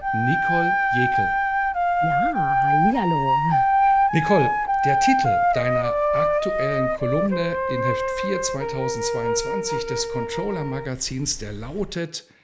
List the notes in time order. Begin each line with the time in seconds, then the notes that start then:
0.00 G5
1.74 F5
2.34 G5
2.94 A#5
3.51 G5
4.08 G#5
4.67 G5
5.25 F5
5.53 D#5
5.82 D5
6.39 D#5
6.99 D5
7.30 C5
8.58 A#4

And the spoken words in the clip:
Nicole Jekel. Ja, hallihallo. Nicole, der Titel deiner aktuellen Kolumne in Heft 4 2022 des Controller Magazins, der lautet